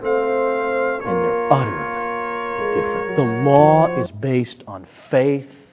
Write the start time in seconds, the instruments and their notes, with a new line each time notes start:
0.00 tuba A3, trombone C4, horn C5, trumpet F5
1.00 tuba A#3, trombone F4, horn A#4, trumpet C#5
2.58 tuba G#3
3.06 tuba F#3, trombone F#4
3.57 tuba F3, horn C5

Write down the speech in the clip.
And they're utterly different. The law is based on faith